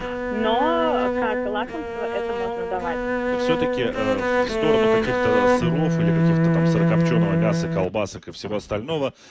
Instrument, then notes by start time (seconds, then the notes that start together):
cello
0.00 B3
1.68 A#3
2.80 B3
3.93 C4
4.18 B3
4.48 A3
5.05 B3
5.59 E3